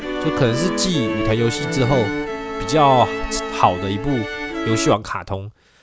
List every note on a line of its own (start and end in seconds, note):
0.00 0.47 B3
0.00 0.46 D4
0.00 0.43 F#4
0.00 0.90 D5
0.43 0.90 G#3
0.43 0.91 B3
0.43 0.88 E4
0.90 1.35 A3
0.90 1.36 E4
0.90 4.94 A4
0.90 1.36 C#5
1.36 1.58 D3
1.36 2.26 D4
1.36 2.26 F#5
1.58 1.81 E3
1.83 2.04 F#3
2.04 2.26 D3
2.26 4.03 A3
2.26 4.06 C#4
2.26 4.06 E5
4.03 4.49 D4
4.03 4.50 D4
4.03 4.54 F#5
4.50 4.94 C#4
4.50 4.94 E4
4.50 4.94 E5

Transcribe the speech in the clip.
就可能是继武藤游戏之后比较好的一部游戏王卡通。